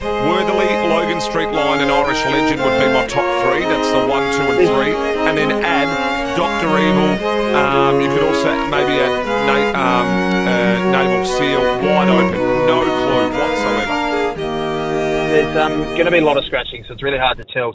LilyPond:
<<
  \new Staff \with { instrumentName = "violin" } { \time 4/4 \tempo 4 = 117 dis''2. f''4 | g''4 f''4 cis''4 dis''4 | f''4 dis''2 f''4~ | f''16 fis''16 f''8 dis''2 cis''4~ |
cis''4 dis''4 f''4 fis''4~ | fis''4 cis''4 dis''4 cis''4 | b'4 dis''4 f''2 | dis''1 | }
  \new Staff \with { instrumentName = "violin" } { \time 4/4 c''2. cis''8 c''8 | ais'4 c''4 ais'4 gis'4~ | gis'1 | cis''2 c''4 gis'4~ |
gis'8 ais'8 b'2 ais'4~ | ais'2 b'4 ais'4 | fis'2 b'4 ais'8 gis'8 | g'1 | }
  \new Staff \with { instrumentName = "saxophone" } { \time 4/4 gis'1 | dis'4 c'4 f'4 dis'4 | cis'4 c'8 cis'8 dis'8 c'8 cis'4~ | cis'4 ais'4 gis'8 fis'8 f'4 |
e'4 fis'4 gis'4 cis'4~ | cis'4 fis'2~ fis'8 e'8 | dis'2. d'4 | ais1 | }
  \new Staff \with { instrumentName = "cello" } { \time 4/4 gis2. cis'4 | dis'4 a4 ais4 c'4 | cis'4 gis8 ais8 c'8 gis8 cis'8 c'8 | ais8 gis8 fis4 gis4 cis4 |
cis'4 b4 gis4 fis4~ | fis2 b4 fis4 | b,4 b4 ais8 gis8 ais4 | dis1 | }
>>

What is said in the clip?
Worthily, Logan Street Line, and Irish Legend would be my top three. That's the one, two, and three. And then add Doctor Evil. Um, you could also maybe add na- um, uh, Naval Seal wide open. No clue whatsoever. There's um, going to be a lot of scratching, so it's really hard to tell